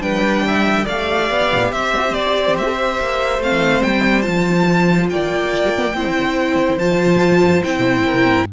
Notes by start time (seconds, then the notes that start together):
0.00 G3 D4 B4 G5
0.47 E5
0.85 A3 G4 D5 F5
1.30 B3
1.71 C4 C5 E5
2.13 D5
2.57 E5
2.99 A#3
3.38 A3 C4 F5
3.82 G3 G5
4.22 F3 F4 A5
5.09 A#3 D5 G5
5.93 C4 E4 C5
6.77 F3 F4 A5
7.63 C4 E4 G5
8.05 A#4